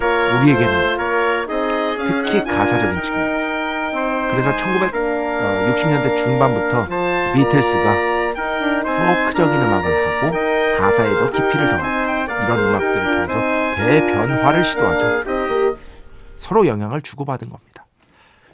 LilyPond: <<
  \new Staff \with { instrumentName = "oboe" } { \time 4/4 \tempo 4 = 122 cis''4 c''4 cis''4 dis''4 | f''8 fis''8 gis''4 g''2~ | g''4 gis''4 f''2~ | f''2 a''4 ais''4~ |
ais''4 g''4 gis''4 ais''4~ | ais''4 g''4 f''4 g''4 | gis''8 g''8 f''4 g''4 gis''4~ | gis''4 g''4 f''4 dis''4 | }
  \new Staff \with { instrumentName = "trumpet" } { \time 4/4 ais'4 c''4 ais'4 gis'4~ | gis'4 ais'2. | c''2 ais'2~ | ais'2 c''4 d''4~ |
d''4 ais'4 c''4 ais'4 | d''4 dis''4 d''8 c''8 ais'4 | c''4 d''8 c''8 ais'4 c''4 | ais'2~ ais'8 gis'8 g'4 | }
  \new Staff \with { instrumentName = "horn" } { \time 4/4 f'2. dis'4 | cis'8 dis'8 f'4 dis'2~ | dis'2 d'2~ | d'2 f'2~ |
f'4 dis'2 f'4 | ais'2~ ais'8 gis'8 g'8 f'8 | dis'4 ais'8 gis'8 g'8 f'8 dis'4 | f'4 dis'4 d'4 dis'8 g'8 | }
  \new Staff \with { instrumentName = "bassoon" } { \time 4/4 ais4 a4 ais4 c'4 | cis'4 d'4 dis'2 | c'4 gis4 ais2~ | ais2 f4 ais4~ |
ais4 dis'8 d'8 c'4 d'4 | ais4 dis'4 ais4 dis'8 d'8 | c'4 ais4 dis'8 d'8 c'4 | d'4 dis'4 ais4 c'8 ais8 | }
>>